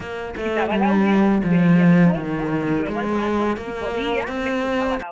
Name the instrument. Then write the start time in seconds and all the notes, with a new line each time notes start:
cello
0.00 A#3
0.36 A3
0.70 G3
1.43 F3
2.14 D#3
2.88 G#3
3.56 A#3
4.27 C4